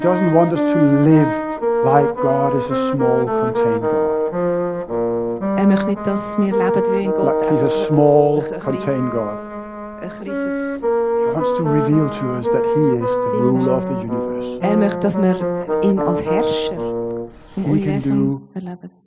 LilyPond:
\new Staff \with { instrumentName = "bassoon" } { \time 4/4 \tempo 4 = 111 dis'4 d'4 dis'4 ais4 | b4 c'8 ais8 a8 ais8 dis4 | f4 ais,4 g4 gis4 | ais4 dis2. |
gis2. cis'4 | ais4 b8 a8 gis4 ais4 | b4 fis4 b,4 f4 | fis8 f8 dis8 d8 dis4 ais,4 | }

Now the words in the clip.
doesn't want us to live like God is a small, contained God. Er möchte nicht, dass wir leben wie ein Gott, Like He's a small, contained God. ein kleines... He wants to reveal to us that He is the ruler of the universe. Er möchte, dass wir ihn als Herrscher vom He Universum erleben.